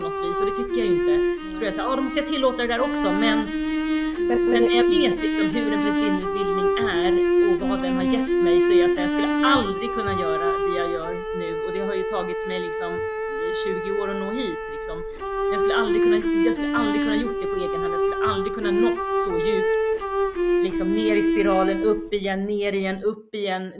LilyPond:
\new Staff \with { instrumentName = "viola" } { \time 4/4 \tempo 4 = 87 g'4 f'4 dis'2 | d'4 dis'4 f'4. dis'8 | d'4 g'4 f'4 c'4 | f'4 d'4 g'2 |
a'1~ | a'2 g'4 f'8 e'8 | d'4 g'2 f'8 g'8 | a'4 g'8 f'8 e'2 | }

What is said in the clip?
något vis och det tycker jag ju inte. Så då är jag så här, ja då måste jag tillåta det där också. Men, men, men, men när jag vet liksom hur en prästinneutbildning är och vad den har gett mig så är jag så här, jag skulle aldrig kunna göra det jag gör nu och det har ju tagit mig liksom 20 år att nå hit liksom. Jag skulle aldrig kunna, jag skulle aldrig kunna gjort det på egen hand. Jag skulle aldrig kunna nått så djupt. Liksom ner i spiralen, upp igen, ner igen, upp igen.